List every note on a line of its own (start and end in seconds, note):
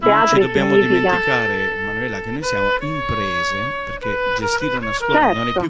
0.01 0.39 E4
0.39 2.39 A4
2.41 2.80 B4
2.80 4.00 C#5
4.01 4.41 B4
4.41 4.59 A#4
4.59 4.79 B4
4.81 5.00 C#5
5.00 5.20 A#4
5.21 5.61 D#5